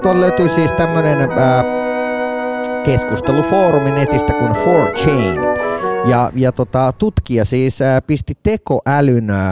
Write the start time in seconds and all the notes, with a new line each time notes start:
0.00 B3 F#4 B4 D5
0.25 D#5
0.40 E4 G#5
0.48 E3
0.67 F#3
0.90 G#3
1.10 E3
1.27 B3 D#4 F#5
3.22 E4 G#5
3.67 C#4 A4
4.06 D4 F#5
4.53 G#3 B4 E5
4.93 A#3 C#4 F#4 F#5
5.17 E5
5.35 B3 D4 D5
5.60 E4 G#4
5.77 F#3 F#4 A#4 C#5